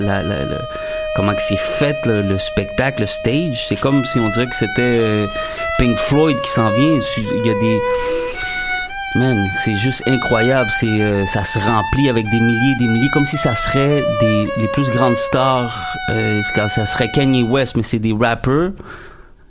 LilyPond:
\new Staff \with { instrumentName = "violin" } { \time 4/4 \tempo 4 = 108 dis''1~ | dis''2. e''4 | fis''4 dis''4 e''8 dis''8 cis''4~ | cis''4 b'2 fis''4 |
g''2 fis''4 g''8 fis''16 g''16 | a''2 g''4 fis''4 | e''4 d''4 cis''2 | fis''1 | }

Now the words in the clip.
la, la, comment que c'est fait le, le spectacle le stage c'est comme si on dirait que c'était euh, Pink Floyd qui s'en vient il y a des Man, c'est juste incroyable. C'est, euh, ça se remplit avec des milliers et des milliers, comme si ça serait des les plus grandes stars. Euh, ça serait Kanye West, mais c'est des rappers